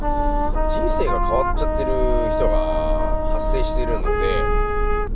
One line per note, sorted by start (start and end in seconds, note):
0.00 0.52 D4
0.54 1.06 D#4
1.06 1.55 F4
1.55 4.03 D#4
4.04 5.08 G#4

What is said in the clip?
人生が変わっちゃってる人が発生しているので、